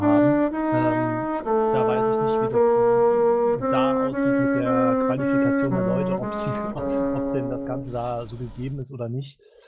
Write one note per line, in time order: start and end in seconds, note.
0.00 0.51 D4
0.51 1.44 D#4
1.44 2.50 A3
2.52 3.58 A#3
3.60 4.11 C4
4.11 4.63 C#4
4.63 5.16 C4
5.16 5.69 C#4
5.70 6.20 F#3
6.20 6.73 G#3
6.76 7.82 C#3